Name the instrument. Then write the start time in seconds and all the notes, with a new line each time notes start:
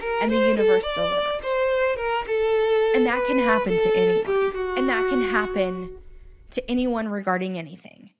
violin
0.00 A#4
0.29 C5
0.56 A4
0.83 D5
1.42 C5
1.96 A#4
2.27 A4
3.10 B4
3.68 A4
4.26 G4
4.54 F#4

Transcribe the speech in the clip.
and the universe delivered. And that can happen to anyone. And that can happen to anyone regarding anything.